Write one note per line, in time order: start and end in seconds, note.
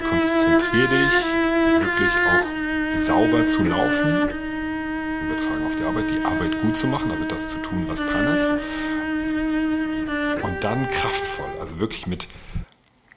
0.00 0.61 E4
0.61 1.21 F4
1.21 1.82 E4
1.84 2.42 F4
2.42 3.65 D#4
3.68 4.29 D4
4.30 7.97 D#4
7.97 8.58 D4
8.58 10.07 D#4
10.07 10.37 D4
10.40 11.62 G4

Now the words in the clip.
konzentrier dich wirklich auch sauber zu laufen, übertragen auf die Arbeit, die Arbeit gut zu machen, also das zu tun, was dran ist. Und dann kraftvoll, also wirklich mit,